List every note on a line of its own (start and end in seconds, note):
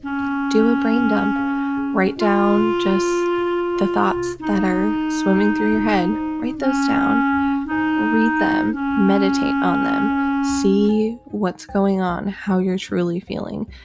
0.03 2.17 C#4
2.17 4.35 F4
4.39 6.57 D#4
6.57 7.65 C#4
7.65 8.72 D#4
8.72 10.90 C#4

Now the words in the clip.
do a brain dump, write down just the thoughts that are swimming through your head, write those down, read them, meditate on them, see what's going on, how you're truly feeling.